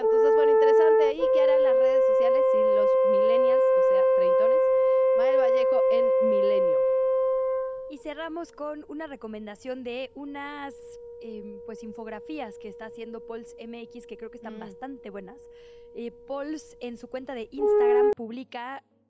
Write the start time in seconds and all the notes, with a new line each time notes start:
0.00 A4
1.18 C5
7.96 A#4
17.58 G#4